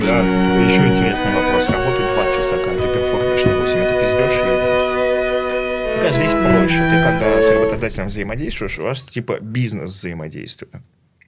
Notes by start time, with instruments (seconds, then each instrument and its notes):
0.00 cello F#3, viola C#4, violin A#4 F#5
1.11 cello B3, viola D#4, violin B4
1.64 cello A#3, viola F#4, violin C#5
2.77 cello B3, violin B4 D#5
5.84 cello A3
6.11 cello G#3, viola E4, violin E5
6.39 cello F#3
6.66 cello E3, violin G5
7.21 cello A3, violin A4 C#5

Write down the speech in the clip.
Да, тут еще интересный вопрос. Работать два часа, когда ты перформишь на 8, это пиздешь или нет? Мне кажется, здесь проще. Ты, когда с работодателем взаимодействуешь, у вас типа бизнес взаимодействия.